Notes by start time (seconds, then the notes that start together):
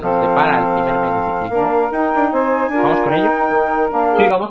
0.00 F3 C4 A4 F5
1.49 A#3 D4 A#4
1.91 D#4 G5
2.15 D4
2.31 C4 C5 G#5
2.68 D4 F4 A#4
3.08 D#4 G5
3.50 D#3
3.89 A#3 D4 F5
4.10 G#4